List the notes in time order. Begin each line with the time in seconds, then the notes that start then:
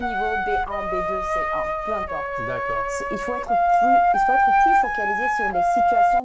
0.00 F#5
0.69 D#5
2.07 C#5
3.46 F5
4.13 G5
4.82 G#5
5.52 F5